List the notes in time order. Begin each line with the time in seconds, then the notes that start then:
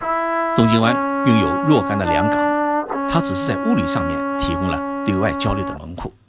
0.01 E4
0.83 C#4
2.03 D4
2.93 C#4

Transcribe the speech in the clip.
东京湾拥有若干的良港，它只是在物理上面提供了对外交流的门户，